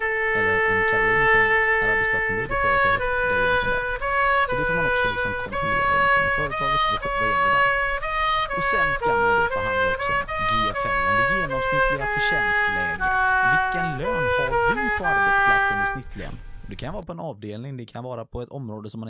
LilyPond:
\new Staff \with { instrumentName = "oboe" } { \time 4/4 \tempo 4 = 120 a'1~ | a'4 cis''4 b'2 | cis''4 b'2 cis''4~ | cis''4 dis''4 cis''2 |
dis''4 cis''4 ais'4 c''4 | cis''8 dis''4 cis''4. c''4 | gis'2 fis'2 | b'4 ais'8 gis'8 g'2 | }